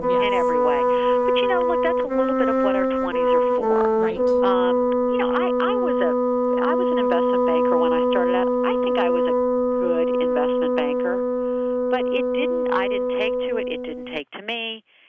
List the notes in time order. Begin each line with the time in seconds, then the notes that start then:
0.00 B3
2.07 C4
3.10 B3
3.60 A3
4.14 B3